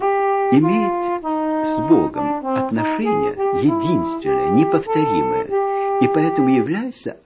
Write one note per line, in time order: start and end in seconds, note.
0.00 0.59 G4
0.59 1.20 F4
1.20 2.11 D#4
2.12 2.41 D4
2.41 2.72 C4
2.74 3.02 D#4
3.02 3.32 G#4
3.34 3.64 G4
3.64 4.21 E4
4.21 4.82 G4
4.85 5.45 A4
5.46 6.66 G4